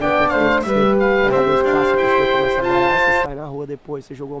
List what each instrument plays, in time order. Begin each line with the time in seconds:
0.00 double bass B3, horn D4, flute D5, oboe G5
0.28 double bass A3, flute C5, oboe F5
0.61 double bass G3, horn G4, flute B4, oboe E5
0.99 oboe F5
1.30 double bass C4, flute C5, oboe E5
1.64 double bass D4, oboe F5
1.96 double bass E4, oboe G5
2.60 double bass F4, horn F4, oboe A5